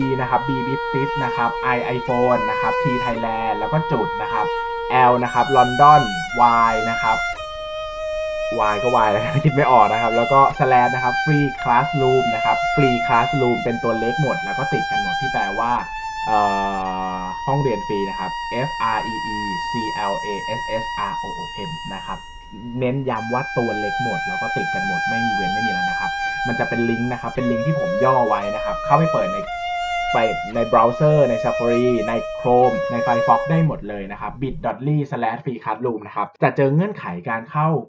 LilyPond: \new Staff \with { instrumentName = "violin" } { \time 4/4 \tempo 4 = 57 ais'2 b'4 ais'4~ | ais'4 fis''4 f''4 dis''4~ | dis''4 f''4 g''4 f''4~ | f''4 g''2 a''4 |
ais''1~ | ais''2 g''2~ | g''2 cis''4 dis''4 | f''4 dis''2 cis''4 | }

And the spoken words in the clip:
นะครับ b b t i t นะครับ i iphone นะครับ t thailand แล้วก็จุดนะครับ l นะครับ london y นะครับ y ก็ y แล้วคิดไม่ออกนะครับ แล้วก็ slash นะครับ free classroom นะครับ free classroom เป็นตัวเล็กหมด แล้วก็ติดกันหมดที่แปลว่า ห้องเรียนฟรีนะครับ f r e e c l a s s r o o m นะครับ เน้นย้ำว่าตัวเล็กหมด แล้วก็ติดกันหมดไม่มีเว้นไม่มีอะไรนะครับมันจะเป็นลิงก์นะครับ เป็นลิงก์ที่ผมย่อไว้นะครับ เข้าไปเปิดในไป ในเบราว์เซอร์ใน Safari ใน Chrome ใน Firefox ได้หมดเลยนะครับ bit.ly/freeclassroom นะครับจะเจอเงื่อนไขการเข้า